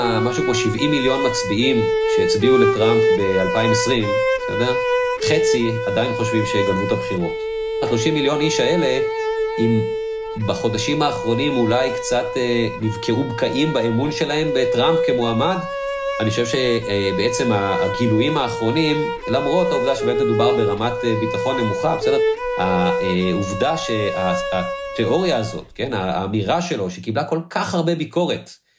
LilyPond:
\new Staff \with { instrumentName = "violin" } { \time 4/4 \tempo 4 = 75 fis'4 b'4 a'4 g'8 a'8 | b'4 c''8 b'4 a'8 b'4~ | b'4 a'2.~ | a'4 b'2. |
ais'2 b'4 cis''4~ | cis''4 b'2 ais'4 | b'4 gis'4 b'4. a'8 | b'4 cis''2. | }